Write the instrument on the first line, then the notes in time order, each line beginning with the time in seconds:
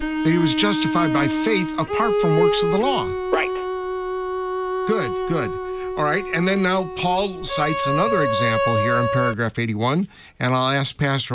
violin
0.00 D#4
1.87 G#4
2.81 F#4
7.48 C#5